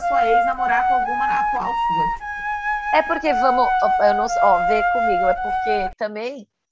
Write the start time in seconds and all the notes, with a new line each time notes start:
0.00 F5
0.55 F#5
1.04 G#5
1.63 A#5
2.19 G#5
3.23 F#5
4.28 F5
5.35 F#5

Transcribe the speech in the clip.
sua ex namorar com alguma atual sua, tipo. É porque vamos, ó, eu não, ó, ver comigo, é porque também